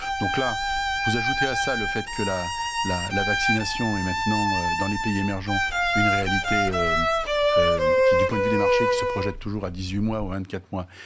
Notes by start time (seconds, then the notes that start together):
0.00 G5
2.06 A#5
3.10 G5
3.59 A5
5.47 G5
5.71 F5
6.26 G5
6.44 F5
6.72 E5
7.26 D5
7.78 C5
8.31 B4